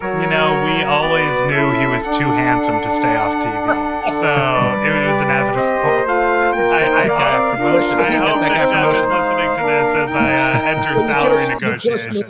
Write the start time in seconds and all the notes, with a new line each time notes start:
0.00 F#3 F#4 A#4 C#5
1.00 B3 B4 D5
1.50 C#4 E4 A4 E5
2.02 D4 F#5
4.05 D3
4.53 G3 B4 D5
5.04 G4
5.52 C4 C5 D#5
5.82 A#3
6.04 A3 F4 F5
6.52 A#3 A#4 G5
6.80 D#4 C5
7.06 A#4 D5 F5
7.28 C4
7.57 D4 F4 A#4
8.05 D#4 G5
8.31 D4
8.58 C4 C5
8.82 A#3
9.07 G#3 F5
9.57 A#3 D4 A#4
10.07 D#4 G5
11.11 D#3 C#4